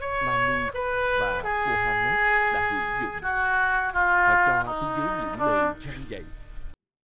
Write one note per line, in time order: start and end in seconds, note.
0.00 0.71 C#5
0.74 1.43 B4
1.43 3.22 G#4
3.22 3.93 F#4
3.93 4.64 F4
4.65 5.37 D#4
5.38 5.74 D4